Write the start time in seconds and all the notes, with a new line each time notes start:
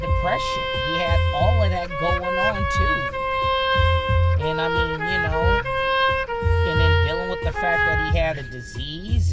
0.00 C5
1.89 C#5
2.22 C5
2.53 C#5
3.12 C5
4.40 A#4
4.99 G#4
5.31 A#4
5.64 C5
6.27 A#4
7.54 G#4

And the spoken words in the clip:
depression. He had all of that going on too. And I mean, you know, and then dealing with the fact that he had a disease